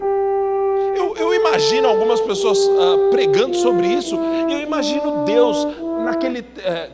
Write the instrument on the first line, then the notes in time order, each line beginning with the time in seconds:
horn
0.00 G4
1.16 A4
2.33 G4
3.46 F4
4.02 E4
4.63 D4
5.76 E4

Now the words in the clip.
Eu, eu imagino algumas pessoas uh, pregando sobre isso, e eu imagino Deus, naquele uh,